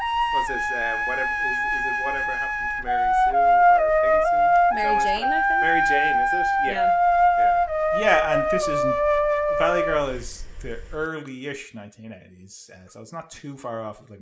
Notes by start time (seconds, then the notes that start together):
0.00 A#5
0.46 G#5
2.84 F#5
3.32 F5
3.78 D#5
4.24 F5
4.71 G#5
5.21 G5
6.74 F5
7.67 D#5
8.60 D5